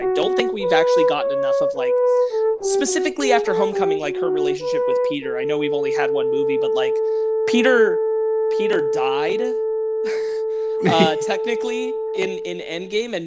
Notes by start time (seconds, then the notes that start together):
0.00 F#4
0.59 B4
1.16 C#5
1.75 B4
2.30 A4
2.60 G4
2.85 F#4
3.18 G#4
3.44 A4
3.72 G4
4.02 F#4
4.59 B4
5.21 A4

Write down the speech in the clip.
i don't think we've actually gotten enough of like specifically after homecoming like her relationship with peter i know we've only had one movie but like peter peter died uh technically in in endgame and